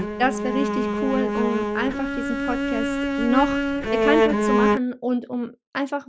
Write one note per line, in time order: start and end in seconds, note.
0.00 1.90 G#3
1.92 3.82 C#4
3.84 4.30 A3
4.30 4.77 G#3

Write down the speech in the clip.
Das wäre richtig cool, um einfach diesen Podcast noch bekannter zu machen und um einfach